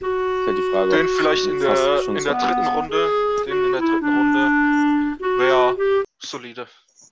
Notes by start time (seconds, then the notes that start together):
0.01 F#4
2.29 B3
2.88 G#4
3.47 F#4
3.77 E4
4.00 D4
5.19 F#4
5.76 G4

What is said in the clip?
halt die Frage. den vielleicht in der, in der dritten ist. Runde, den in der dritten Runde wäre solide.